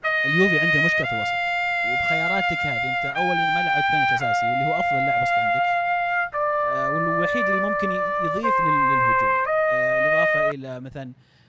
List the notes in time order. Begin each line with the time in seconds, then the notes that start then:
0.03 D#5
1.03 F5
3.14 G5
4.20 F5
6.33 D5
8.43 C5
9.45 D#5